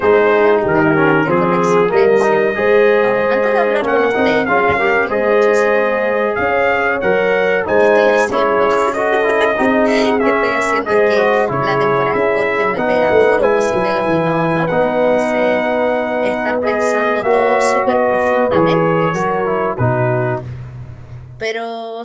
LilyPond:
<<
  \new Staff \with { instrumentName = "trumpet" } { \time 4/4 \tempo 4 = 94 c''4 ais'4 gis'4 dis''4~ | dis''2 fis''4 f''4 | dis''2 f''4 fis''4 | gis''4 cis''4 dis''4. e''16 fis''16 |
e''4 dis''4 cis''4 e''4 | fis''4 gis''2 fis''4~ | fis''2 dis''4 e''4 | dis''4 cis''2 b'4 | }
  \new Staff \with { instrumentName = "horn" } { \time 4/4 gis'4 g'4 gis'4 ais'4 | c''2 ais'4 gis'8 ais'8 | c''2 cis''2 | c''4 gis'4 a'4 gis'4~ |
gis'8 ais'8 c''4 gis'2 | b'1~ | b'2. cis''4 | b'2 ais'4 fis'4 | }
  \new Staff \with { instrumentName = "trombone" } { \time 4/4 dis'4. cis'8 c'4 ais8 dis'8 | gis'2 cis'8 dis'8 f'8 g'8 | gis'2. ais'4 | dis'4 e'4 fis'8 e'8 dis'4 |
cis'4 gis'8 fis'8 e'2 | dis'4 e'2 dis'4~ | dis'2 gis'4 fis'4~ | fis'4 gis'4 fis'8 e'8 dis'4 | }
  \new Staff \with { instrumentName = "tuba" } { \time 4/4 gis4 dis4 f4 g4 | gis2 ais8 c'8 cis'4 | gis2 cis'4 fis4 | gis4 cis'2 c'4 |
cis'4 gis4 cis4 cis'4 | b8 a8 gis8 fis8 e4 b4~ | b2. ais4 | b4 e4 fis4 b,4 | }
>>